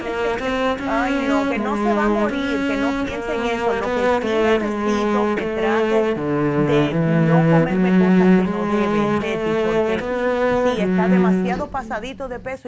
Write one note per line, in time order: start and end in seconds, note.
0.00 0.38 A#3
0.39 0.77 C4
0.79 1.55 C#4
1.55 2.29 G#3
2.29 3.06 C#4
3.08 3.83 A#3
3.83 4.21 B3
4.21 4.60 A3
4.60 5.37 G#3
5.39 6.15 A3
6.15 6.91 D3
6.91 7.68 E3
7.68 8.45 F#3
8.45 9.21 G#3
9.21 9.98 A3
9.99 10.76 B3
10.77 11.54 F#3